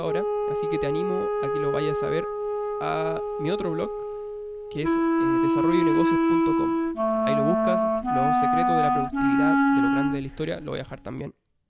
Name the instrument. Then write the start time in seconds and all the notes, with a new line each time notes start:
clarinet
0.00 G#4
4.82 E4
6.94 A3
8.02 B3
9.12 C#4